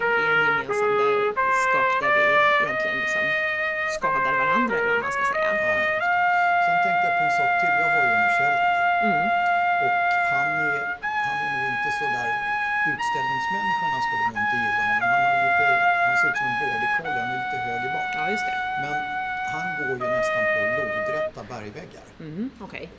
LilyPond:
\new Staff \with { instrumentName = "trumpet" } { \time 4/4 \tempo 4 = 90 ais'4 gis'4 c''4 d''4 | dis''2 c''4 ais'8 cis''8 | dis''4 f''2.~ | f''1~ |
f''8 gis''2. ais''8~ | ais''4. gis''4 f''4.~ | f''8 gis''4 fis''2~ fis''8~ | fis''2 dis''2 | }